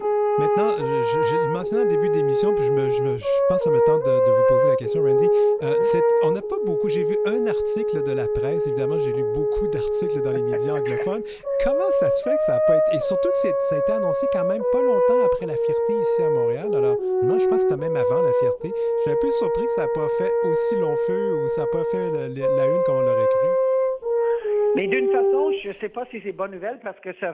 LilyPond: \new Staff \with { instrumentName = "horn" } { \time 4/4 \tempo 4 = 75 gis'4 ais'4 gis'2 | cis''8 ais'8 c''4 gis'4 ais'4 | gis'1~ | gis'2~ gis'16 cis''4 dis''8.~ |
dis''16 cis''2 b'4 ais'8.~ | ais'8. gis'8 fis'4 b'4 ais'8.~ | ais'1 | c''2 ais'8 gis'8 g'4 | }